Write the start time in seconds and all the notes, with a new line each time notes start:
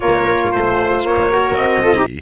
0.00 A#3 F4 A#4 C#5
0.51 A3 C5
1.04 A#3 C#5
1.29 F#4 A#4
1.56 C4 D#5
1.82 F4 A4
1.94 D#4 G4